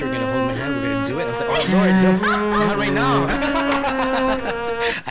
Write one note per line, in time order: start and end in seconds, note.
0.00 0.54 C4
0.59 1.10 C#4
1.10 1.64 A#3
1.66 2.18 F#3
2.18 2.73 G#3
2.73 3.28 C#3
3.31 3.85 C#4
3.85 4.39 C4
4.39 4.93 A#3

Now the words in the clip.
you were gonna hold my hand. We're gonna do it. I was like, oh lord, no, not right now. I